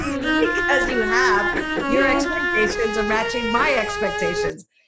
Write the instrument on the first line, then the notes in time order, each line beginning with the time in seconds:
cello
0.02 C#4
0.23 D#4
0.44 F4
0.90 F#4
1.34 F4
1.59 D#4
1.80 C#4
2.24 F4
2.70 G#4
3.16 A#4
3.63 G#4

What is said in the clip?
Mm-hmm. because you have your expectations are matching my expectations.